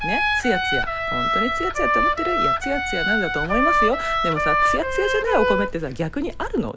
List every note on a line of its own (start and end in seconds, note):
0.00 0.43 G#5
0.43 0.86 F#5
0.86 1.73 E5
1.74 2.16 D5
2.16 2.60 E5
2.61 3.48 F#5
3.49 3.91 D5
3.91 4.35 E5
4.35 4.79 D5
4.81 5.25 C5
5.25 5.69 B4